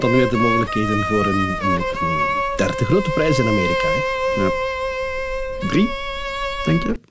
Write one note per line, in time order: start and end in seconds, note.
0.00 0.33 C5
0.33 0.66 C#5
0.67 1.61 D#5
1.61 1.77 C#5
1.79 1.94 C5
1.94 2.57 C#5
2.57 5.61 C5
5.61 6.90 C#5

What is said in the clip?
dan weer de mogelijkheden voor een, een, een derde grote prijs in Amerika. Hè? Ja. Drie, denk je?